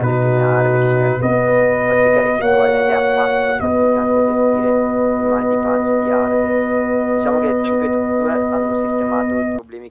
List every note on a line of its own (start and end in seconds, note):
0.00 1.20 B2
0.00 1.20 D#4
0.00 1.20 F#4
0.00 1.22 B4
1.20 2.40 B3
1.20 9.59 F#4
1.20 2.40 B4
1.20 2.41 D#5
2.40 3.60 A#3
2.40 3.60 C#5
2.40 3.60 F#5
3.60 9.59 B3
3.60 9.59 B4
3.60 9.59 D#5